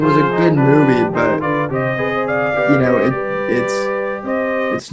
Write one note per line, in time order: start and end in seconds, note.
0.00 1.11 F3
0.00 0.30 F4
0.00 0.58 G#4
0.00 0.54 C5
0.32 0.55 D#4
0.55 1.12 D4
0.55 1.41 G4
0.55 1.12 B4
1.13 1.41 D#3
1.13 1.40 D#4
1.13 1.41 C5
1.40 1.69 D3
1.40 1.68 F4
1.40 1.69 B4
1.40 1.69 D5
1.69 1.96 C3
1.69 1.97 G4
1.69 1.97 C5
1.69 2.27 D#5
1.96 2.53 C4
1.96 2.53 G#4
1.96 2.11 B4
2.14 2.27 C5
2.27 2.83 D5
2.27 2.83 F5
2.53 2.83 B3
2.53 4.79 G4
2.83 3.11 C4
2.83 3.11 C5
2.83 3.10 D#5
3.10 4.23 G3
3.10 4.23 B4
3.10 4.24 D5
4.23 4.79 C4
4.23 4.79 C5
4.23 4.79 D#5